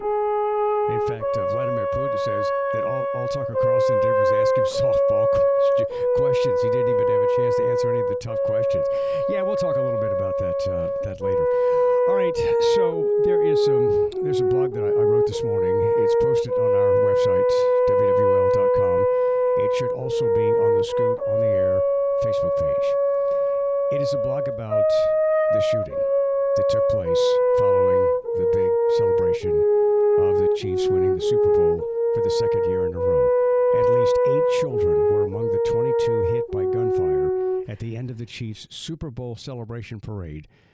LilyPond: \new Staff \with { instrumentName = "horn" } { \time 4/4 \tempo 4 = 51 gis'4 cis''2 c''4 | cis''4 b'2 cis''4~ | cis''4. b'4 ais'8 gis'4 | fis'8 gis'8 ais'4 b'2~ |
b'4 ais'8. b'16 cis''2~ | cis''4 dis''4 cis''4 b'4 | ais'4 gis'4 fis'8 gis'8 ais'4 | b'4. gis'8 ais'4 fis'4 | }